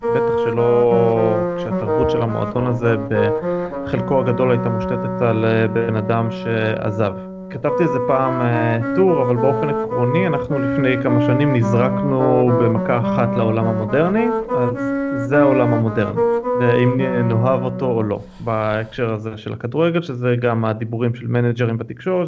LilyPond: \new Staff \with { instrumentName = "bassoon" } { \time 4/4 \tempo 4 = 106 ais4 gis8 fis8 f4 fis16 dis8. | gis8 gis,8 cis8 dis8 f8 cis8 fis4~ | fis1~ | fis4. b4 e'8 dis'8 cis'8 |
b8 a4 b4 cis'4 d'8~ | d'8 g4 d8 e8 fis8 g4 | fis8 gis8 a8 b8 cis'4 d'4 | gis8 ais8 b4 fis2 | }